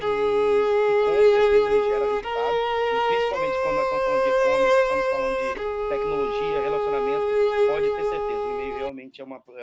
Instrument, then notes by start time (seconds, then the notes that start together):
violin
0.00 G#4
2.23 A#4
3.33 C5
5.57 G#4